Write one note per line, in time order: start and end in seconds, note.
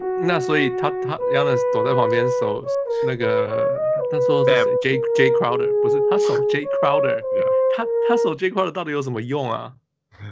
0.00 1.15 F#4
1.18 2.62 B4
2.63 2.86 C#5
2.86 3.14 A#4
3.19 3.47 B4
3.47 3.75 C#5
3.75 3.99 D#5
3.99 4.86 B4
4.90 5.47 A#4
5.47 6.62 G#4
6.62 7.20 C#5
7.21 7.78 C5
7.78 8.36 A#4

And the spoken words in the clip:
那所以他他 Giannis 躲在旁边守 那个，他他说是 J J Crowder 不是他守 J Crowder，他他守 J Crowder 到底有什么用啊？